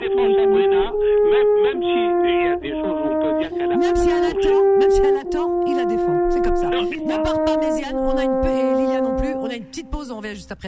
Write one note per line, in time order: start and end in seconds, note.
0.00 0.87 G4
0.89 1.73 G#4
1.73 2.60 F4
2.61 3.48 D#4
3.50 4.32 F4
4.32 5.19 G4
5.24 6.96 F4
6.96 7.83 D#4
7.83 9.57 C4